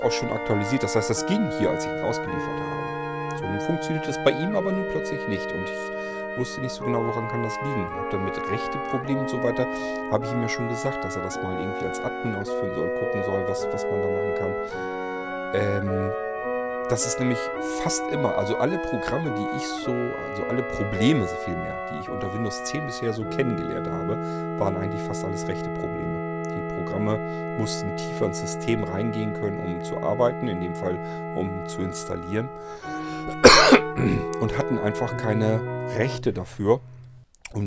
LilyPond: <<
  \new Staff \with { instrumentName = "trumpet" } { \time 4/4 \tempo 4 = 53 f''4 fis''4 gis''4 g''4 | dis''2 c''4 cis''4 | dis''4 e''4 fis''4 dis''4 | e''4 fis''4 dis''4 e''8 fis''8~ |
fis''8 gis''8 fis''8 e''2 dis''8~ | dis''8 e''2.~ e''8~ | e''1~ | e''4 fis''4 b'2 | }
  \new Staff \with { instrumentName = "horn" } { \time 4/4 ais'1~ | ais'2 gis'4. g'8 | gis'2 fis'2 | gis'4 ais'8 cis''4 b'4.~ |
b'4. cis''2 b'8~ | b'1~ | b'1~ | b'4. a'8 gis'4 fis'4 | }
  \new Staff \with { instrumentName = "trombone" } { \time 4/4 d'4 dis'4 f'4 dis'4~ | dis'2. cis'4 | dis'4 cis'2 b4~ | b4 cis'4 fis'4 gis'8 fis'8 |
dis'8 e'8 fis'8 gis'4 fis'4.~ | fis'8 gis'2.~ gis'8~ | gis'1~ | gis'4 fis'4. e'4 dis'8 | }
  \new Staff \with { instrumentName = "tuba" } { \time 4/4 ais4 dis4 d4 dis4 | g2 gis4 ais4 | c'4 cis'4 ais4 b8 ais8 | gis4 fis4 a8 b8 cis'8 dis'8 |
b8 e'8 dis'8 cis'8 b8 a8 fis8 b8~ | b8 e2.~ e8~ | e1~ | e4 dis4 e4 b,4 | }
>>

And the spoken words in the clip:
auch schon aktualisiert. Das heißt, das ging hier, als ich ihn ausgeliefert habe. So, nun funktioniert es bei ihm aber nun plötzlich nicht. Und ich wusste nicht so genau, woran kann das liegen. Ich habe dann mit rechte Problemen und so weiter, habe ich ihm ja schon gesagt, dass er das mal irgendwie als Admin ausführen soll, gucken soll, was, was man da machen kann. Ähm, das ist nämlich fast immer, also alle Programme, die ich so, also alle Probleme vielmehr, die ich unter Windows 10 bisher so kennengelernt habe, waren eigentlich fast alles rechte Probleme. Die Programme mussten tiefer ins System reingehen können, um zu arbeiten, in dem Fall um zu installieren. Und hatten einfach keine Rechte dafür, um